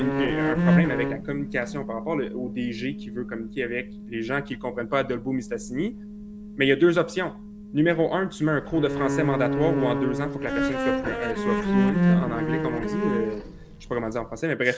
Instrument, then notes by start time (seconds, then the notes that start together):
cello
0.00 C#3
0.28 D#3
0.56 F3
0.87 C#3
1.16 G#3
8.74 C#3
10.47 C#4
10.72 C4
11.09 A#3
11.35 G#3
11.63 G3
11.92 F3
12.24 D#3
12.81 G#3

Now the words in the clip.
y a un problème avec la communication par rapport au DG qui veut communiquer avec les gens qui ne comprennent pas à Dolbo Mistassini, mais il y a deux options. Numéro un, tu mets un cours de français mandatoire où en deux ans, il faut que la personne soit, euh, soit fluent, en anglais, comme on dit. Euh, je ne sais pas comment dire en français, mais bref.